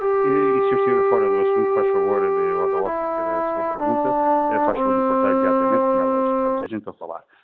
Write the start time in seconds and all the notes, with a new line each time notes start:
0.00 G4
2.84 E4
3.78 D4
4.75 C4